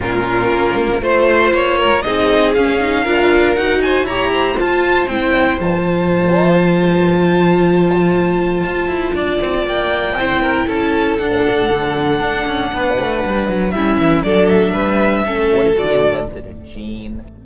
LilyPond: <<
  \new Staff \with { instrumentName = "violin" } { \time 4/4 \tempo 4 = 118 ais'2 c''4 cis''4 | dis''4 f''2 fis''8 gis''8 | ais''4 a''4 g''4 a''4~ | a''1~ |
a''2. g''4~ | g''4 a''4 fis''2~ | fis''2. e''4 | d''8 e''2~ e''8 d''4 | }
  \new Staff \with { instrumentName = "violin" } { \time 4/4 f'2 c''4. ais'8 | gis'2 ais'4. c''8 | cis''8 c''2.~ c''8~ | c''1~ |
c''2 d''2 | c''8 ais'8 a'2.~ | a'4 b'2 e'4 | a'4 b'4 a'2 | }
  \new Staff \with { instrumentName = "viola" } { \time 4/4 cis'2 f'2 | dis'4 cis'8 dis'8 f'4 fis'4 | g'4 f'4 e'4 f'4~ | f'1~ |
f'1 | e'2 d'2~ | d'2. cis'4 | d'2 cis'4 fis'4 | }
  \new Staff \with { instrumentName = "cello" } { \time 4/4 ais,4 ais4 a4 ais4 | c'4 cis'4 d'4 dis'4 | e'4 f'4 c'4 f4~ | f1~ |
f4 f'8 e'8 d'8 c'8 ais4 | c'4 cis'4 d'4 d4 | d'8 cis'8 b8 a8 g8 fis8 g8 e8 | fis4 g4 a4 d4 | }
>>